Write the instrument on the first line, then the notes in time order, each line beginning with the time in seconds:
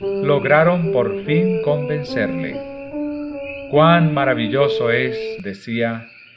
tuba
0.00 G3
0.41 F#3
0.82 G3
1.26 A3
1.66 B3
2.07 C4
2.51 C#4
2.91 D4
3.30 C#4
3.72 D4
4.56 A3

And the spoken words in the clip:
lograron por fin convencerle. Cuán maravilloso es, decía,